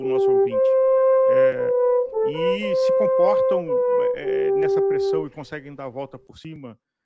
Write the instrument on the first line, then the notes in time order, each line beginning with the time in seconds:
horn
0.00 G4
0.50 C5
1.56 B4
2.12 A4
2.33 B4
2.61 C5
3.66 B4
4.22 G4